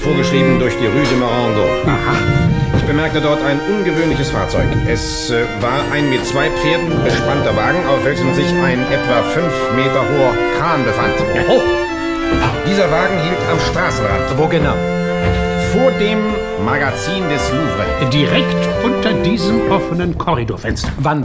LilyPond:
<<
  \new Staff \with { instrumentName = "violin" } { \time 4/4 \tempo 4 = 96 c''4 cis''4 dis''4 f''4 | g''1~ | g''8 f''8 ais''4 a''4 g''4~ | g''4 a''4 g''8. f''16 e''4 |
f''4 g''4 a''4. g''8 | f''2 e''4 f''4~ | f''2. g''8 f''8 | e''4 d''2 c''4 | }
  \new Staff \with { instrumentName = "violin" } { \time 4/4 gis'8 g'8 f'4 c''4 ais'4~ | ais'1~ | ais'2 c''4 d''4 | c''2 d''4 c''4~ |
c''8 b'8 c''4. d''8 e''4 | d''2 c''2~ | c''2. d''4~ | d''8 c''4. b'4 g'4 | }
  \new Staff \with { instrumentName = "viola" } { \time 4/4 f'8 dis'8 cis'4 gis'8 fis'8 f'4 | dis'1~ | dis'4 f'2. | e'4 f'4 d'4 g'4 |
f'4 g'4 f'4 e'4 | a'4 gis'4 g'4 a'4~ | a'2. g'4~ | g'8 a'16 ais'16 a'4 g'8 f'8 e'4 | }
  \new Staff \with { instrumentName = "cello" } { \time 4/4 f4 ais4 c'4 d'4 | dis'2 dis4 dis'4~ | dis'4 d'4 c'4 ais4 | c'4 f4 b4 c'4 |
d'4 e'4 f'4 cis'4 | d'8 c'8 b4 c'4 f4~ | f2 a4 b4 | c'4 f4 g4 c4 | }
>>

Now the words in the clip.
vorgeschrieben, durch die Rue de Marengo. Ich bemerkte dort ein ungewöhnliches Fahrzeug. Es äh, war ein mit zwei Pferden bespannter Wagen, auf welchem sich ein etwa fünf Meter hoher Kran befand. Oh, Dieser Wagen hielt am Straßenrand. Wo genau? Vor dem Magazin des Louvre. Direkt unter diesem offenen Korridorfenster. Wann